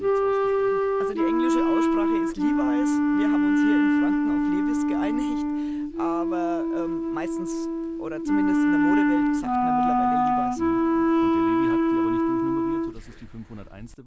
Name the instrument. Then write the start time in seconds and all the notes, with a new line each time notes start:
clarinet
0.00 G4
1.14 E4
2.37 D4
5.89 E4
8.25 D4
9.42 B3
10.56 E4